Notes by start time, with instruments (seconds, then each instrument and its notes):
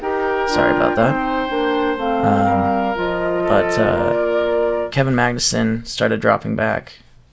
0.00 bassoon D#4, clarinet G4, oboe A#4, flute G5
0.48 bassoon D4, clarinet F4
0.96 bassoon C4, clarinet D#4, oboe C5
1.48 bassoon A#3, clarinet D4
1.96 bassoon A3, clarinet C4, flute F5
2.45 bassoon G3, oboe A#4
2.94 bassoon F3, clarinet F4, flute D#5
3.43 oboe A4
3.90 bassoon A#3, oboe A#4, flute D5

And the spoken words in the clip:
Sorry about that. Um, but uh, Kevin Magnussen started dropping back.